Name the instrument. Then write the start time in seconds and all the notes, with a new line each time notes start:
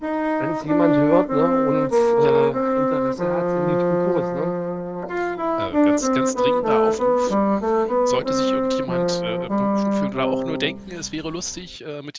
bassoon
0.00 D#4
0.67 D4
1.27 C4
1.90 A#3
2.51 C4
3.17 F3
5.08 F4
5.37 E4
5.72 D4
6.00 C4
6.35 B3
6.62 A3
6.98 B3
7.29 G3
7.60 A3
7.87 B3
8.24 C4
8.86 F3
9.48 G3
10.11 C3